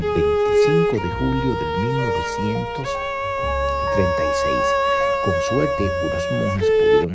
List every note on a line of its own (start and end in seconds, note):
0.00 0.94 G#4
0.96 2.83 A#4
2.83 6.58 C#5
6.60 7.04 A4